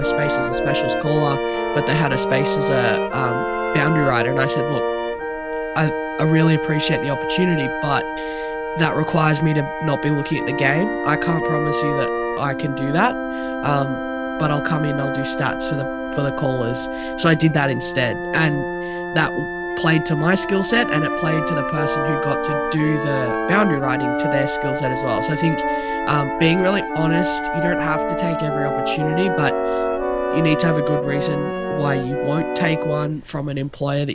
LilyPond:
<<
  \new Staff \with { instrumentName = "clarinet" } { \time 4/4 \tempo 4 = 58 ais'8 c''8 d''4 dis''4 f''4 | d''4 g''2.~ | g''2 ais''2 | g''1~ |
g''4 a''2.~ | a''4 g''4 a''8 g''8 fis''4 | a''4. g''8 fis''4 e''4 | fis''8 e''8 d''4 cis''4 b'4 | }
  \new Staff \with { instrumentName = "flute" } { \time 4/4 f'4 ais'2 c''4 | ais'1~ | ais'2. d''4 | c''1~ |
c''1 | d''2 cis''4 a'4~ | a'2.~ a'8 g'8 | fis'1 | }
  \new Staff \with { instrumentName = "horn" } { \time 4/4 d'8 dis'8 f'4 g'4 f'4~ | f'4 dis'2.~ | dis'2 f'2 | e'1~ |
e'4 f'2.~ | f'4 e'8 d'8 e'4 d'4 | e'8 d'8 e'4 d'4. cis'8~ | cis'4. b4 ais8 d'4 | }
  \new Staff \with { instrumentName = "bassoon" } { \time 4/4 ais,4 ais8 a8 g4 a4 | ais4 dis2.~ | dis4 dis'4 d'4 ais4 | c'1~ |
c'4 f2 f'8 e'8 | d'8 c'8 ais4 a4 d'4 | cis'2 d'4 a4 | ais4 b4 fis4 b,4 | }
>>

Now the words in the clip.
a space as a specials caller, but they had a space as a um, boundary rider. And I said, look, I, I really appreciate the opportunity, but that requires me to not be looking at the game. I can't promise you that I can do that. Um, but I'll come in, I'll do stats for the for the callers. So I did that instead. And that played to my skill set and it played to the person who got to do the boundary riding to their skill set as well. So I think um, being really honest, you don't have to take every opportunity, but you need to have a good reason why you won't take one from an employer that